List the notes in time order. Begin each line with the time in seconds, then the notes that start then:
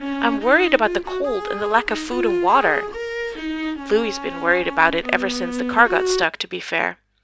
0.00 C#4
0.41 D#4
0.83 F4
1.05 F#4
1.24 G#4
1.87 D#4
2.11 F4
2.49 G#4
2.94 A#4
3.35 D#4
3.75 C#4
5.02 B3
5.85 F#4